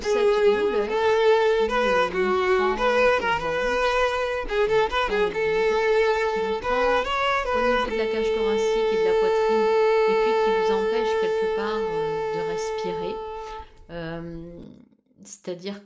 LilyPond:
\new Staff \with { instrumentName = "violin" } { \time 4/4 \tempo 4 = 141 gis'2 a'2 | b'4 fis'4. b'4 ais'8 | b'2~ b'8 gis'8 a'8 b'8 | gis'8 a'2. b'8~ |
b'8 cis''4 b'4 a'4.~ | a'1~ | a'1~ | a'1 | }